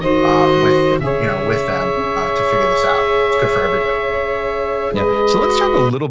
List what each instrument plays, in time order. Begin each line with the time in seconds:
0.00 tuba D#3, viola F#4, saxophone C5, oboe D#5
1.00 tuba C#3, viola G#4, saxophone C#5, oboe E5
1.95 tuba C#4
4.93 tuba G#3, saxophone B4, oboe D#5
5.41 viola F#4